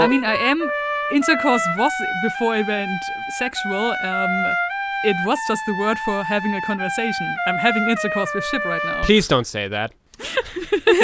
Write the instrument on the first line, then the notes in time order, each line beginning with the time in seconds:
trumpet
0.00 B4
0.28 C#5
0.60 D5
1.20 E5
1.76 F#5
2.34 G5
3.54 F#5
4.11 F5
4.69 G5
5.34 A5
6.78 G5
7.36 F5
7.95 D#5
8.25 D5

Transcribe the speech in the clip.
I mean, I am. Intercourse was before it went sexual. Um, it was just the word for having a conversation. I'm having intercourse with ship right now. Please don't say that.